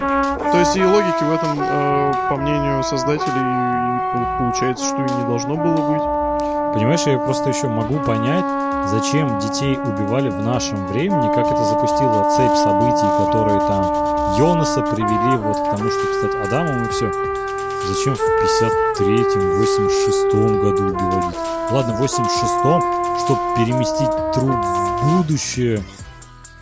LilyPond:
\new Staff \with { instrumentName = "trombone" } { \time 4/4 \tempo 4 = 76 cis'8 d'8 e'4 fis'4 e'4 | fis'2 cis'4 d'4~ | d'2 cis'2~ | cis'2 d'2~ |
d'2. f'8 d'8 | g'2. a'4 | g'2~ g'8 f'8 e'4 | f'2 dis'4 f'4 | }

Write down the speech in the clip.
То есть и логики в этом, э, по мнению создателей, и по- получается, что и не должно было быть. Понимаешь, я просто еще могу понять, зачем детей убивали в нашем времени, как это запустило цепь событий, которые там Йонаса привели вот к тому, чтобы стать Адамом и все. Зачем в 53-м, 86-м году убивать? Ладно, в 86-м, чтобы переместить труп в будущее.